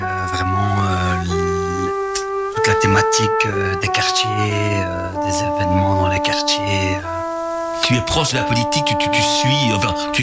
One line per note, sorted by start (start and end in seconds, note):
0.00 1.27 F#4
1.29 2.54 G4
2.54 3.50 A4
3.51 3.83 G4
3.85 4.49 F#4
4.49 5.12 E4
5.12 7.02 D4
7.02 8.30 E4
8.31 10.20 D4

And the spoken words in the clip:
euh, vraiment toute la thématique euh, des quartiers, euh, des événements dans les quartiers. euh. tu es proche de la politique, tu, tu, tu suis, enfin, tu